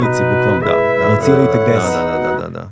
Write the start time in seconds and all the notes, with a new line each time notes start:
0.00 B2 D#4 F#4 B4
0.59 G#3 E4 B4 E5
1.21 A3 C#5 F#5
1.81 B3 D#4 B4
2.12 F#4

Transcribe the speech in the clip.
ulici, bukvalno. Da, da, Lociraju da, te da, gde da, si. Da, da, da, da, da.